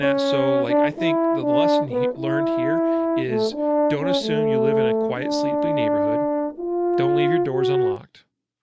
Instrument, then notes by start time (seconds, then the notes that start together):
horn
0.00 C#4
0.67 D4
0.97 E4
1.41 D4
1.90 B3
2.14 E4
3.27 A3
3.51 D4
3.97 C#4
4.21 A3
5.15 D4
6.57 F4
7.49 F#4